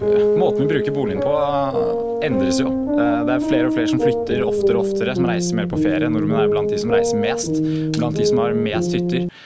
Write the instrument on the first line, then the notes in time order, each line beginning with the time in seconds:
tuba
0.00 G#3
1.15 C#4
1.72 A#3
2.30 C4
2.86 D4
3.41 D#4
3.99 A#3
4.30 G#3
4.57 G3
5.14 F3
5.71 D#3
6.29 G#3
6.88 A#3
7.43 D#3
8.14 G#3
8.73 F3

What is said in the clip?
Måten vi bruker boligen på, endres jo. Eh, det er flere og flere som flytter oftere og oftere, som reiser mer på ferie. Nordmenn er blant de som reiser mest, blant de som har mest hytter.